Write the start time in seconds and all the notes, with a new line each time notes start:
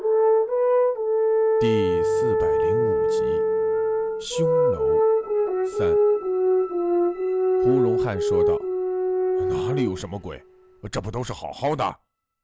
0.00 A4
0.48 B4
0.95 A4
4.30 B4
4.76 A4
5.26 G#4
5.47 F#4
5.72 G#4
6.21 F#4
6.69 F4
7.15 F#4
8.12 G#4
8.59 F#4